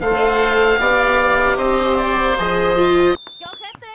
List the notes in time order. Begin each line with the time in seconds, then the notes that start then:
0.00 A3 A4 C5 F5
0.78 B3 G4 D5
1.56 C4 C5 D#5
1.97 D5
2.37 F3 G#4 D#5
2.77 F4